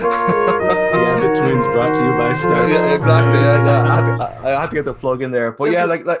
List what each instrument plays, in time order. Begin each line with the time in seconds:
0.00 tuba A#3, trombone F4, horn A#4, trumpet C#5
0.29 tuba G#3
0.59 tuba F#3, trombone D#4, trumpet D#5
0.90 tuba F3, trombone F4
1.18 tuba D#3, trombone F#4, trumpet C#5
1.49 tuba C#3, trombone F4, trumpet C5
1.78 tuba D#3, trombone F#4
2.40 tuba F3, trombone F4, horn A4
2.69 trombone D#4
3.01 tuba A#2, trombone C#4, horn F4, trumpet A#4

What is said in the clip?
yeah, the Abbott twins brought to you by Starbucks. Yeah, exactly. Yeah, yeah. I had, to, I had to get the plug in there, but yeah, like, like